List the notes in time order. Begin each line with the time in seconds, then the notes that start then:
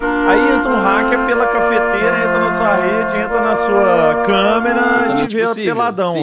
0.00 A#3 D4 F4 A#4
0.63 A3 C4 C5
1.31 A#3 D5
1.98 F3 A3 C5
3.28 A#3 D5
4.59 A3 C4 F5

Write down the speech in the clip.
Aí entra um hacker pela cafeteira, entra na sua rede, entra na sua câmera e te Totalmente vê possível, peladão sim.